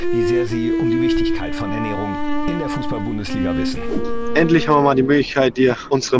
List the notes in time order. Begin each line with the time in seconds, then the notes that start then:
0.00 F4
0.50 E4
1.38 D4
3.27 C4
3.75 A#3